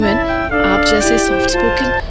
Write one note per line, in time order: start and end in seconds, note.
0.00 0.51 C#4
0.00 0.48 E4
0.00 0.51 E5
0.00 0.25 A5
0.27 0.50 G5
0.48 1.01 D4
0.48 0.99 A4
0.48 1.26 D5
0.48 1.00 F5
1.00 1.52 E4
1.00 1.52 G4
1.00 1.50 G5
1.28 2.00 C5
1.53 2.00 F4
1.53 2.00 A5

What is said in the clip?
मैन आप जैसे सॉफ्ट स्पोकन